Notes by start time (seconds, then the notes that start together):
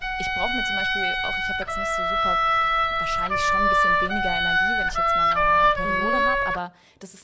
0.00 F#5
1.66 E5
3.30 D5
4.09 F#5
4.94 E5
5.35 D5
5.75 C#5